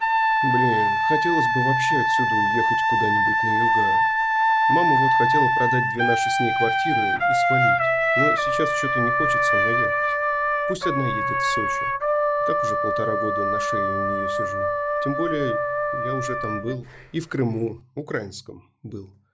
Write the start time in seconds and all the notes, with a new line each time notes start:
0.00 A5
5.98 G5
7.19 F5
7.79 E5
8.37 D5
10.81 C#5
12.00 D5